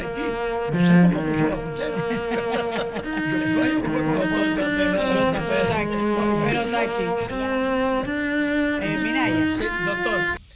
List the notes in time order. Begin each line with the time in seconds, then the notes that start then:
0.00 A#3
0.72 F3
1.14 D#3
1.52 A#3
3.03 D#4
3.86 D#3
4.21 D#4
4.60 D4
4.97 C4
5.37 A#3
5.74 G#3
6.53 A#3
7.29 C4
8.05 D4
8.82 D#4
9.61 F4